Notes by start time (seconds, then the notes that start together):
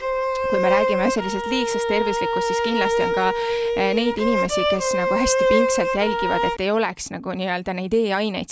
0.00 C5
1.17 A#4
4.18 C5
4.48 D5
4.78 C5
5.99 A#4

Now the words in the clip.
kui me räägime sellisest liigsest tervislikust, siis kindlasti on ka eh, neid inimesi, kes nagu hästi pingsalt jälgivad, et ei oleks nagu nii-öelda neid E-aineid